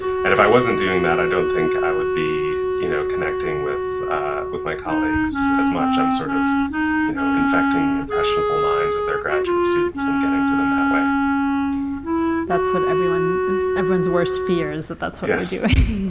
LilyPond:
\new Staff \with { instrumentName = "clarinet" } { \time 4/4 \tempo 4 = 130 fis'1~ | fis'1~ | fis'2~ fis'8 dis'4 cis'8~ | cis'8 c'4 cis'4 dis'4 cis'8~ |
cis'4. gis'2~ gis'8 | fis'8 f'4 cis'2~ cis'8~ | cis'2 e'4 fis'4~ | fis'1 | }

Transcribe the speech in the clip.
and if I wasn't doing that, I don't think I would be you know connecting with uh, with my colleagues as much. I'm sort of you know infecting the impressionable minds of their graduate students and getting to them that way that's what everyone everyone's worst fear is that that's what yes. we're doing.